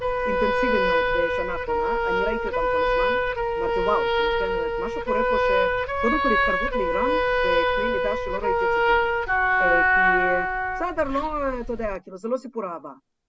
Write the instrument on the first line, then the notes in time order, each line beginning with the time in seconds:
oboe
0.00 B4
1.67 A#4
2.51 B4
3.35 A#4
5.06 B4
5.87 C#5
6.71 B4
8.42 A#4
9.27 F#4